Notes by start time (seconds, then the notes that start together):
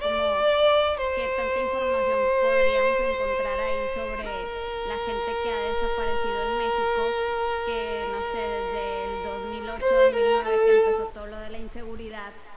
0.00 D5
0.97 C5
4.25 A#4
9.80 C5
10.13 A#4
10.44 A4